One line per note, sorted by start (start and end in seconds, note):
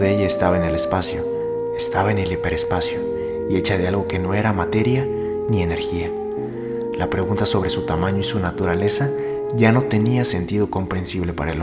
0.00 1.00 D5
1.04 4.52 A#4
4.52 6.52 G#4
6.53 8.51 A#4
8.51 10.51 G#4